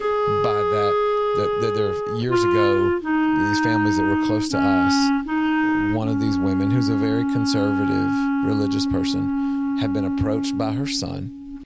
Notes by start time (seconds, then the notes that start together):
0.00 G#4
2.28 F4
3.01 D#4
4.49 C#4
5.24 D#4
5.99 C#4